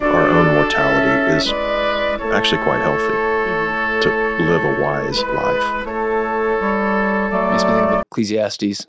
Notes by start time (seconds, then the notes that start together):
0.00 D4 F#4 A4 D5
0.72 C#4 E4 E5
1.44 G#3 B4 D5
2.18 A3 A4 C#5
5.10 G#3 B4
5.84 A3 A4 C#5
6.60 G3
7.30 F#3 A3 D5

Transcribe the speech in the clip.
our own mortality is actually quite healthy mm-hmm. to live a wise life. Makes me think of Ecclesiastes